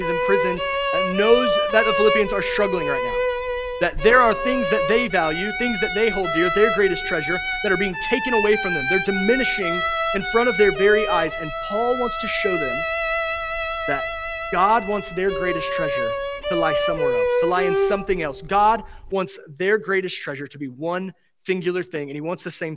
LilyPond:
\new Staff \with { instrumentName = "violin" } { \time 4/4 \tempo 4 = 106 b'4 cis''4 d''4 cis''4 | b'2. cis''4~ | cis''4 fis''2 e''4 | fis''2 a''4 g''4 |
fis''4 e''4 fis''4 dis''4 | e''1~ | e''2. cis''4~ | cis''4 d''4 b'4 g'4 | }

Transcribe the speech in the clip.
is imprisoned, uh, knows that the Philippians are struggling right now. That there are things that they value, things that they hold dear, their greatest treasure, that are being taken away from them. They're diminishing in front of their very eyes. And Paul wants to show them that God wants their greatest treasure to lie somewhere else, to lie in something else. God wants their greatest treasure to be one singular thing, and He wants the same